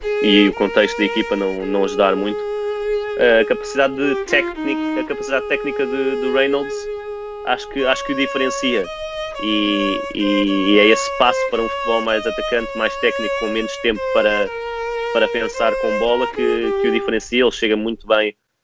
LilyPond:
\new Staff \with { instrumentName = "violin" } { \time 4/4 \tempo 4 = 112 gis'4 ais'2 gis'4~ | gis'2.~ gis'8 g'8 | f'8 dis'4 gis'2~ gis'8~ | gis'2~ gis'8 cis''4.~ |
cis''8 dis''4 cis''4. c''8 cis''8~ | cis''4 c''8 cis''4 dis''4 cis''8~ | cis''2 c''4 ais'4~ | ais'4 c''4 ais'8 gis'8 g'4 | }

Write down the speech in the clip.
e o contexto da equipa não, não ajudar muito. A capacidade, de técnica, a capacidade técnica de, de Reynolds acho que, acho que o diferencia. E, e, e, é esse passo para um futebol mais atacante, mais técnico, com menos tempo para, para pensar com bola, que, que o diferencia. Ele chega muito bem